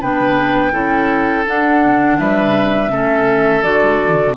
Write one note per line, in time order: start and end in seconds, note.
0.00 0.72 B3
0.00 0.72 D4
0.00 0.72 B4
0.00 1.46 G5
0.72 1.45 C#4
0.72 1.44 E4
0.72 2.17 A4
1.46 2.91 D4
1.46 2.19 D4
1.46 2.19 F#5
2.19 2.90 G3
2.19 2.91 B4
2.19 3.62 E5
2.90 3.62 A3
2.90 3.62 C#4
2.90 4.34 A4
3.62 4.34 D3
3.62 4.34 F#4
3.62 4.34 D5